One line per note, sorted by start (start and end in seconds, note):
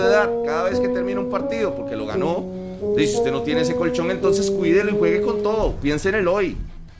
0.00 0.70 A#3
0.71 1.40 B3
1.40 2.10 C#4
2.12 2.80 F#3
2.80 3.14 G#3
3.14 3.49 A#3
3.50 4.20 B3
4.21 4.89 G3
4.89 5.59 G#3